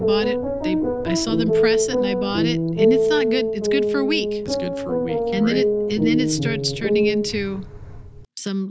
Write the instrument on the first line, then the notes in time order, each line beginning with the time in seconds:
tuba
0.00 A3
0.21 B3
0.42 C#4
0.61 D#4
0.83 B3
1.05 E4
1.28 E3
1.47 A3
1.91 B3
2.34 E3
2.76 A3
3.60 G#3
4.47 C#4
4.89 B3
5.08 A#3
5.50 G#3
5.97 D#3
6.37 C#3
6.83 G#3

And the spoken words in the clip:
bought it, they I saw them press it and I bought it, and it's not good. It's good for a week. It's good for a week. And right. then it and then it starts turning into some